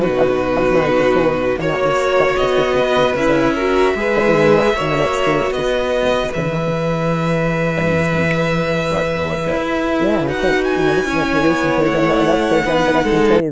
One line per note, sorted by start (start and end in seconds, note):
0.00 1.56 B2
0.00 1.58 D#4
0.00 1.59 F#4
0.00 1.58 B4
1.56 2.35 A#3
1.56 3.16 F#4
1.56 2.74 C#5
1.56 2.36 C#5
2.36 3.14 B3
2.36 3.15 D#5
2.74 3.53 B4
3.14 3.93 C#4
3.14 3.57 E4
3.14 5.52 E5
3.54 3.96 F#4
3.54 3.94 A#4
3.94 4.73 G#3
3.94 4.75 G#4
3.94 4.75 B4
4.73 5.50 A#3
4.73 6.33 F#4
4.73 5.54 C#5
5.50 6.29 B3
5.50 6.31 D#5
5.57 11.07 B4
6.33 9.48 E3
6.33 10.26 G#4
6.33 10.28 E5
9.48 10.27 E4
10.26 11.05 D#4
10.26 11.05 F#4
10.26 10.64 F#5
10.64 11.82 G#5
11.05 11.44 C#4
11.05 12.63 E4
11.05 12.65 C#5
11.46 11.85 B3
11.85 12.64 A3
11.85 13.40 F#5
12.63 13.03 B3
12.63 13.40 D#4
12.63 13.04 B4
13.03 13.40 G#3
13.03 13.40 A4